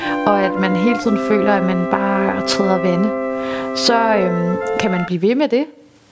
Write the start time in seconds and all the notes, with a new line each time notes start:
0.00 D4 F4 B4 G5
0.56 F5
1.01 C4 G4 C5 E5
4.07 B3 A4
4.60 A3 F5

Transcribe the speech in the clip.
og at man hele tiden føler, at man bare træder vande, så øhm, kan man blive ved med det,